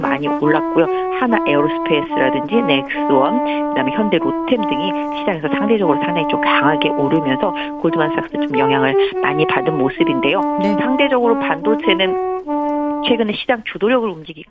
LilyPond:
\new Staff \with { instrumentName = "saxophone" } { \time 4/4 \tempo 4 = 145 cis'8 d'8 e'4 fis'4 e'4~ | e'4 d'4 cis'4 d'4~ | d'2 e'4 d'4~ | d'4 cis'4 d'2~ |
d'2. e'4 | d'8 a'4 g'8 fis'2 | e'4 d'2 cis'4 | d'8 e'8 fis'4 d'2 | }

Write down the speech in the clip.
많이 올랐고요. 하나 에어로스페이스라든지 넥스원 그다음에 현대 로템 등이 시장에서 상대적으로 상당히 좀 강하게 오르면서 골드만삭스 좀 영향을 많이 받은 모습인데요. 네. 상대적으로 반도체는 최근에 시장 주도력을 움직이